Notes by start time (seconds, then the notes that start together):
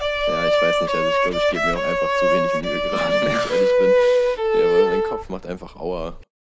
0.00 D5
0.87 C#5
1.32 D5
1.55 E5
1.75 C#5
2.63 D5
3.49 B4
4.36 A4